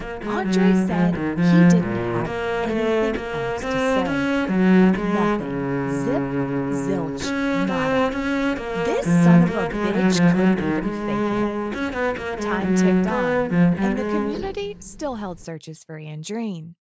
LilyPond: \new Staff \with { instrumentName = "cello" } { \time 4/4 \tempo 4 = 133 ais8 gis8 fis4 f8 dis8 f4 | ais,4 ais4 a4 ais4 | c'4 cis'4 fis4 gis4 | cis1 |
cis'4 c'4 cis'4 ais4 | f4 ais8 gis8 fis8 f8 fis8 dis8 | gis2 cis'8 b8 ais8 gis8 | fis4 b4 f8 g8 gis4 | }